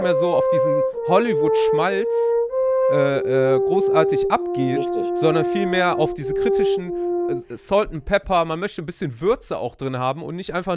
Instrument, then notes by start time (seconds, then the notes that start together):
horn
0.00 C5
0.93 A#4
1.24 A4
1.88 A#4
2.49 C5
3.11 G4
4.34 F4
6.20 G4
6.82 F4